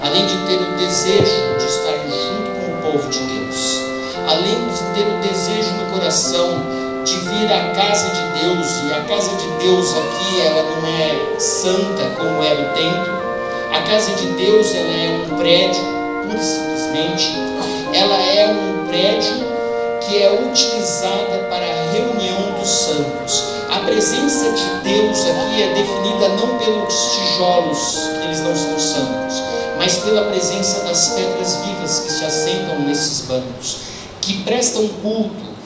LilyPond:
<<
  \new Staff \with { instrumentName = "trumpet" } { \time 4/4 \tempo 4 = 58 f''2. e''4 | f''2 e''4 f''4~ | f''8. d''2~ d''8 dis''8 f''16~ | f''8. d''4 dis''4 f''4 g''16~ |
g''8. gis''4 g''4 f''4~ f''16~ | f''2. g''4 | a''4 ais''2 g''4~ | g''4 f''2 g''4 | }
  \new Staff \with { instrumentName = "horn" } { \time 4/4 d''4 c''4 d''4 c''4~ | c''1~ | c''8. ais'2. c''16~ | c''4~ c''16 ais'4 a'8 ais'4~ ais'16~ |
ais'8. gis'8 c''8 ais'8 c''8 d''4~ d''16~ | d''2. ais'4 | c''4 d''2 ais'4 | c''2 ais'2 | }
  \new Staff \with { instrumentName = "trombone" } { \time 4/4 a'2 g'2 | a'2 g'4 a'4~ | a'8. f'2 g'4 f'16~ | f'4.~ f'16 dis'4 f'4 dis'16~ |
dis'4~ dis'16 f'8 g'8 gis'8 ais'4~ ais'16~ | ais'2~ ais'8 gis'8 g'8 f'8 | dis'4 f'2 dis'4~ | dis'2 d'4 ais4 | }
  \new Staff \with { instrumentName = "tuba" } { \time 4/4 d'4 a4 b4 c'4 | f2 c'4 f4~ | f8. ais2 a8 g8 a16~ | a8. ais4 c'4 d'4 dis'16~ |
dis'8. c'8 d'8 dis'4 ais4~ ais16~ | ais2. dis'8 d'8 | c'4 ais2 dis'8 d'8 | c'8 ais8 gis4 ais4 dis4 | }
>>